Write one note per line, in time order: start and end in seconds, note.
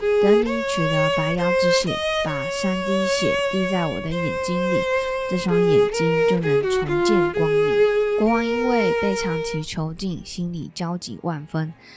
0.00 0.45 G#4
0.45 1.37 C#5
1.38 1.84 C5
1.86 2.27 D#5
2.27 4.10 C#5
4.10 5.48 C5
5.48 5.92 G#4
5.92 6.38 A#4
6.42 6.63 G#4
6.63 6.86 F#4
6.88 7.33 F4
7.33 8.25 G#4
8.26 9.63 A#4